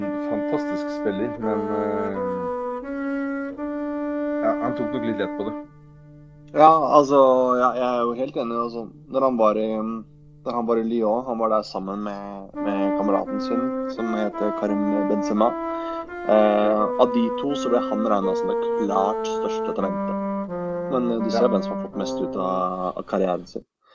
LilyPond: \new Staff \with { instrumentName = "bassoon" } { \time 4/4 \tempo 4 = 85 d'2 a4 b4 | cis'4 d'2. | d1~ | d1~ |
d4.~ d16 d'4 c'4 f'16~ | f'16 e'8 d'4 e'4 f'4 b16~ | b8. c'4 ais4 a4~ a16 | g4 f4 g4 c4 | }